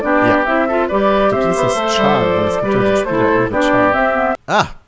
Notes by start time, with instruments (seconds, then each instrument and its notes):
0.00 bassoon B3, clarinet D4, oboe G4, flute D5
0.44 bassoon C4, clarinet E4, flute E5
0.67 clarinet F4, oboe A4
0.87 bassoon G3, clarinet G4, oboe B4, flute D5
1.31 bassoon C4, oboe C5, flute E5
1.55 bassoon B3
1.74 bassoon A3, clarinet A4
1.97 bassoon G3
2.18 bassoon F3, flute D5
2.62 bassoon G3, clarinet G4, oboe B4
3.04 bassoon A3, clarinet E4, oboe A4, flute C5
3.50 bassoon B3, clarinet D4, oboe G4, flute D5
3.92 clarinet C4, bassoon C4, flute E5
4.13 clarinet B3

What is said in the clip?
Ja. Ich glaube, dann ist das Chan, weil es gibt ja auch den Spieler Emre Chan. Ah,